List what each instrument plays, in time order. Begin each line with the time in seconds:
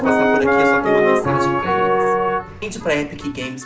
0.00 tuba C4, trombone D#4, horn G#4, trumpet F#5
0.42 tuba C#4, trombone C#4, trumpet F5
0.82 tuba G#3, horn F#4, trumpet D#5
1.02 trombone C4
1.23 tuba C#3, trombone C#4, horn F4, trumpet C#5
1.63 tuba F#3, trombone F#4, horn A#4